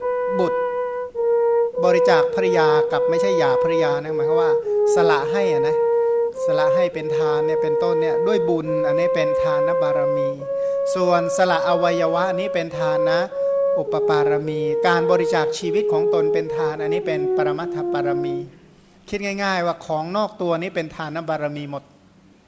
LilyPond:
\new Staff \with { instrumentName = "horn" } { \time 4/4 \tempo 4 = 104 b'2 ais'4 b'4 | ais'4 b'2 ais'4 | gis'4 ais'2 c''4 | ais'2. c''4~ |
c''2 cis''2~ | cis''2 c''4 cis''4 | gis'4 ais'2 gis'4~ | gis'8 ais'8 gis'8 fis'4 f'4. | }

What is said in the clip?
บุตรบริจาคภรยากับไม่ใช่หย่าภรยานะหมายความว่าสละให้อะนะสละให้เป็นทานเนี่ยเป็นต้นเนี่ยด้วยบุญอันนี้เป็นทานบารมีส่วนสละอวัยวะอันนี้เป็นทานนะอุปปารมี การบริจาคชีวิตของตนเป็นทานอันนี้เป็นปรมัตถบารมีคิดง่าย ๆ ว่าของนอกตัวนี้เป็นทานบารมีหมด